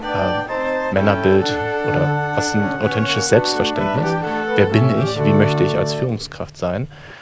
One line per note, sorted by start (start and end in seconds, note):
0.00 0.47 B3
0.00 0.47 D4
0.00 0.47 D5
0.00 0.47 G5
0.47 0.96 C4
0.47 0.94 D#4
0.47 0.94 C5
0.47 0.94 A5
0.94 1.43 C#4
0.94 1.39 E4
0.94 2.81 A4
0.94 1.41 G5
1.39 2.80 D4
1.39 1.89 D4
1.39 3.74 F#5
1.89 2.36 D3
2.37 2.58 D4
2.58 2.82 C#4
2.81 3.07 B3
2.81 3.30 C#4
2.81 3.28 C#5
3.07 3.30 A#3
3.30 3.54 B3
3.30 4.46 D4
3.30 3.77 F#4
3.54 3.73 A3
3.73 3.97 G3
3.73 4.00 B4
3.73 3.97 E5
4.00 4.24 E3
4.00 4.21 G4
4.00 4.11 F#5
4.11 4.22 G5
4.21 4.71 A3
4.21 4.92 A4
4.21 4.69 F#5
4.46 4.69 B3
4.71 5.16 A2
4.71 5.14 C#4
4.71 5.05 E5
4.95 5.18 G4
5.05 6.10 D5
5.14 6.10 D3
5.14 6.08 A3
5.14 6.12 F#4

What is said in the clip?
äh, Männerbild mhm. oder was ist ein authentisches Selbstverständnis? Wer bin ich? Wie möchte ich als Führungskraft sein?